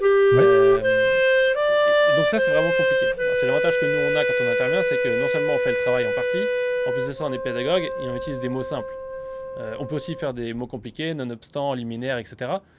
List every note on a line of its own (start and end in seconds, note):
0.00 0.79 G4
0.80 1.55 C5
1.55 2.34 D5
2.35 3.14 C5
3.17 7.11 B4
7.11 10.26 C5